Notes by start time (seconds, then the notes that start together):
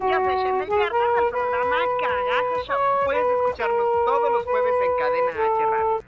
0.00 F#4
0.67 G#4
0.90 A#4
1.32 B4
2.66 C#5
3.11 B4
3.58 A#4
4.44 B4
5.34 A4